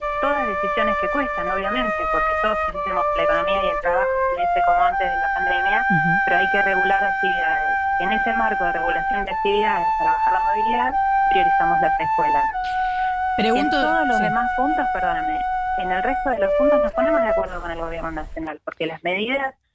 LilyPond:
\new Staff \with { instrumentName = "flute" } { \time 4/4 \tempo 4 = 110 d''2. dis''4~ | dis''4 d''2 c''4 | f''4 g''2.~ | g''1~ |
g''4 a''2. | g''2 a''4 fis''4~ | fis''1~ | fis''2 d''4 e''4 | }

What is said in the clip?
todas decisiones que cuestan, obviamente, porque todos quisiésemos que la economía y el trabajo estuviese como antes de la pandemia, pero hay que regular actividades. En ese marco de regulación de actividades para bajar la movilidad, priorizamos las escuelas. Pregunto, en todos los demás puntos, perdóname, en el resto de los puntos nos ponemos de acuerdo con el gobierno nacional, porque las medidas